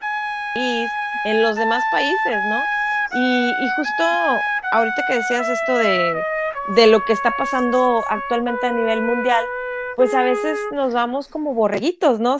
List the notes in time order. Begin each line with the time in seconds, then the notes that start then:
0.00 G#5
1.55 A5
2.30 G#5
3.10 F#5
3.84 G#5
4.62 F#5
5.38 E5
6.14 D#5
6.54 C#5
8.45 B4
9.98 G#4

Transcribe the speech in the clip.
en los demás países, ¿no? Y, y justo ahorita que decías esto de, de lo que está pasando actualmente a nivel mundial, pues a veces nos vamos como borreguitos, ¿no?